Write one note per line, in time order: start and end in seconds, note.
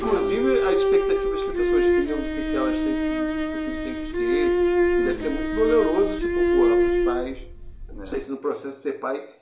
0.00 1.54 G4
1.54 2.06 F4
2.06 4.13 D#4
4.13 5.16 F4
5.21 6.20 D#4
6.20 7.24 F4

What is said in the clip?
Inclusive as expectativas que as pessoas criam do que, que elas têm, que o filho tem que ser. E deve ser muito doloroso, tipo, para os pais. Não sei se no processo de ser pai,